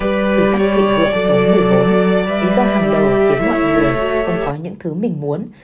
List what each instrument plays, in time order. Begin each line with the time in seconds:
0.00 cello G3, viola G4, violin B4 D5
0.58 violin C#5
1.12 cello F#3, viola A4, violin D5
2.25 cello G3, viola B4, violin E5
2.83 viola G4
3.36 cello A3, viola E4, violin C#5
3.97 viola F#4
4.24 viola G4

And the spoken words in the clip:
Quy tắc thịnh vượng số 14 Lý do hàng đầu khiến mọi người không có những thứ mình muốn